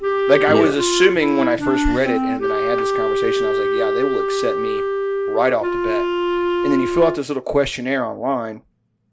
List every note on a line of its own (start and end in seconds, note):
0.00 0.75 G4
0.75 1.15 F4
1.18 1.57 E4
1.57 1.97 D4
2.01 2.39 C4
2.39 5.59 G4
5.60 7.18 F4